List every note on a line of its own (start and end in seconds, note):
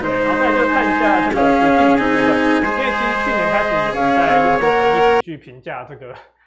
0.00 1.31 G#3
0.00 1.30 D#4
0.00 1.34 C5
0.00 0.67 C5
0.67 1.32 G#5
1.33 1.98 C#4
1.33 2.62 G#4
1.33 1.96 F5
1.96 2.61 C4
1.96 2.63 D#4
1.96 3.26 G#5
2.61 3.92 G#3
2.61 4.60 G#4
2.61 3.93 C5
3.27 3.93 D#5
3.92 4.25 C#4
3.92 5.21 C#5
3.92 4.59 F5
4.27 4.60 C4
4.60 5.21 A#3
4.60 5.21 A#4
4.60 5.21 F#5